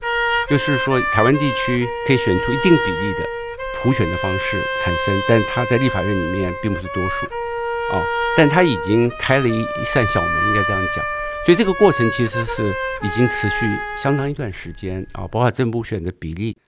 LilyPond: \new Staff \with { instrumentName = "oboe" } { \time 4/4 \tempo 4 = 134 ais'4 c''4 d''4 c''4 | ais'1 | c''1~ | c''2.~ c''16 cis''8.~ |
cis''16 ais'2.~ ais'8.~ | ais'16 dis''4 d''2~ d''8.~ | d''2 cis''4. c''16 ais'16 | c''4 gis'2. | }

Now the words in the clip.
就是说台湾地区可以选出一定比例的普选的方式产生，但它在立法院里面并不是多数啊，但他已经开了一一扇小门，应该这样讲。所以这个过程其实是已经持续相当一段时间啊，包括真补选的比例。